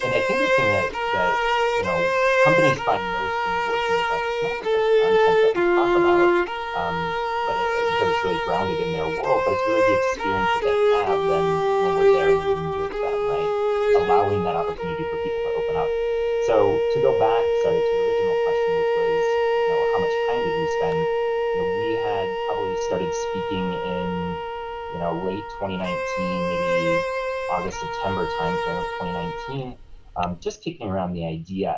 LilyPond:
\new Staff \with { instrumentName = "violin" } { \time 4/4 \tempo 4 = 65 c''4 ais'4 c''4 ais'4~ | ais'4 a'4 f'4 ais'4~ | ais'2 c''4 ais'8 gis'8 | g'2 gis'2 |
ais'1~ | ais'1~ | ais'1 | c''2 ais'2 | }